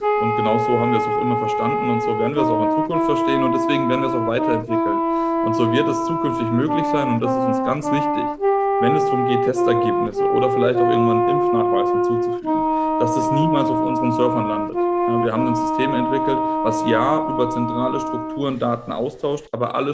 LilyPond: \new Staff \with { instrumentName = "saxophone" } { \time 4/4 \tempo 4 = 104 gis'1 | dis'4 e'2~ e'8 dis'8 | e'2.~ e'8 d'8~ | d'8 c'4 d'4 g'4.~ |
g'8 f'4 g'4 f'4.~ | f'4. dis'2~ dis'8~ | dis'4. f'4 dis'4.~ | dis'1 | }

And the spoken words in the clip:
Und genau so haben wir es auch immer verstanden und so werden wir es auch in Zukunft verstehen und deswegen werden wir es auch weiterentwickeln. Und so wird es zukünftig möglich sein und das ist uns ganz wichtig, wenn es darum geht, Testergebnisse oder vielleicht auch irgendwann Impfnachweis hinzuzufügen, dass das niemals auf unseren Servern landet. Ja, wir haben ein System entwickelt, was ja über zentrale Strukturen Daten austauscht, aber alle